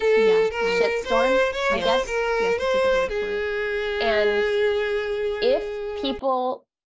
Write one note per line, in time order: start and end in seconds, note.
0.00 0.50 A4
0.50 1.02 A#4
1.05 1.53 C5
1.53 1.78 C#5
1.79 2.05 C5
2.06 2.58 A#4
2.58 3.08 C5
3.08 6.19 G#4